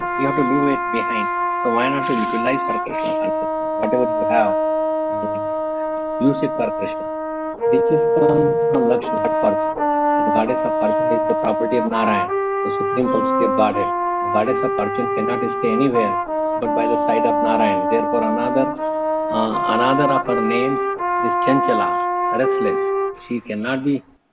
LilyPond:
\new Staff \with { instrumentName = "trombone" } { \time 4/4 \tempo 4 = 83 f'1 | dis'1~ | dis'2~ dis'8 ais4.~ | ais8 dis'4 d'4 dis'4.~ |
dis'8 f'8 g'4 c'4 f'4 | g'2 f'8 dis'8 d'4~ | d'2 dis'4 f'4 | g'4 f'2 g'4 | }